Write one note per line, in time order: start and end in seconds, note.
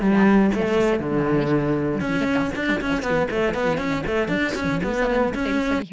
0.00 0.50 G3
0.54 0.99 A3
0.99 2.00 D3
2.00 2.50 C#4
2.55 2.80 D4
2.81 3.02 C#4
3.02 3.28 B3
3.30 3.54 A3
3.54 3.77 B3
3.77 4.03 C#4
4.06 4.28 A3
4.28 4.53 D4
4.54 4.80 C#4
4.83 5.33 B3
5.34 5.82 C#4